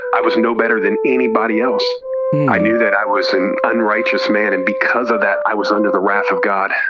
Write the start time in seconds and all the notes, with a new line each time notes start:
0.00 B4
0.53 A4
1.48 B4
2.01 C5
2.51 D5
3.00 C5
5.00 D5
5.52 C5
6.03 B4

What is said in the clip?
I was no better than anybody else. Hmm. I knew that I was an unrighteous man, and because of that, I was under the wrath of God.